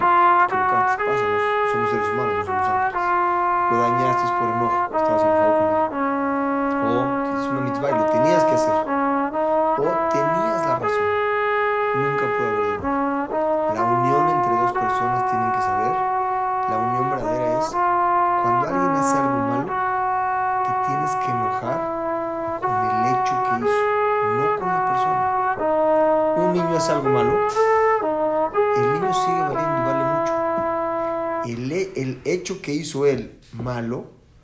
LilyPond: \new Staff \with { instrumentName = "trombone" } { \time 4/4 \tempo 4 = 61 f'8 fis'8 gis'4. fis'8 f'4~ | f'4 dis'4 cis'2 | dis'4 cis'8 dis'8 e'4 gis'4~ | gis'4 cis'8 dis'8 f'4 fis'4~ |
fis'4. dis'8 f'4 cis'4 | fis'2 e'4 fis'4 | gis'4 fis'4 dis'4 e'8 gis'8 | a'8 dis'8 gis'8 fis'8 e'2 | }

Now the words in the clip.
equivocaste, pasa, no, somos seres humanos, no somos ángeles. Lo dañaste por enojo, estabas enojado con él. O es una mitzvah y lo tenías que hacer. O tenías la razón. Nunca puede haber dolor. La unión entre dos personas tienen que saber. La unión verdadera es cuando alguien hace algo malo, te tienes que enojar con el hecho que hizo, no con la persona. Un niño hace algo malo, el niño sigue valiendo y vale mucho. El, el hecho que hizo él malo